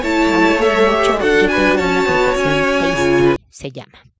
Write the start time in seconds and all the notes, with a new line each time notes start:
0.00 A3 E4 C#5 A5
0.58 A4 E5
0.87 G4
1.17 D4 F#4 A4 F#5
1.47 B4 G#5
1.76 C#4 C#5 A5
2.05 B3
2.35 C#4 G#5
2.93 C#3 F4
3.24 B4